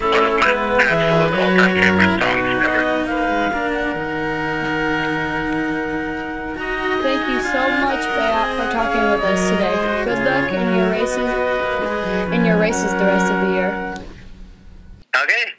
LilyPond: <<
  \new Staff \with { instrumentName = "clarinet" } { \time 4/4 \tempo 4 = 137 a'4 b'4 e''4 cis''4~ | cis''4 b'4 dis''4 f''4~ | f''8 fis''2.~ fis''8~ | fis''2. ais''4 |
gis''2 fis''4 gis''8 fis''8 | f''4 dis''2 cis''4~ | cis''4 dis''2. | gis''4 fis''2. | }
  \new Staff \with { instrumentName = "oboe" } { \time 4/4 e'2 b'2 | ais'4 fis'2 b'4 | ais'1~ | ais'2. dis''4~ |
dis''4 f''4 dis''2 | cis''2 c''4 gis'4 | ais'4 b'2.~ | b'4 ais'2. | }
  \new Staff \with { instrumentName = "cello" } { \time 4/4 cis'4 b4 gis'4 fis'4~ | fis'8 e'8 dis'2. | d'4 dis'2.~ | dis'2. fis'4 |
gis'8 fis'8 f'4 ais'4 gis'4~ | gis'4 ais'4 gis'8 fis'8 f'4 | fis'2. gis'4 | cis'1 | }
  \new Staff \with { instrumentName = "cello" } { \time 4/4 a4 gis4 e4 fis4 | fis,4 b,4 b4 ais8 gis8 | ais4 dis2.~ | dis2. dis'4~ |
dis'4 d'4 dis'8 cis'8 c'4 | cis'4 fis4 gis4 cis4 | fis4 b4. ais8 gis8 fis8 | f4 fis2. | }
>>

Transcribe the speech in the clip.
one of my absolute all-time favorite songs ever. Thank you so much, Beat, for talking with us today. Good luck in your races in your races the rest of the year. Okay,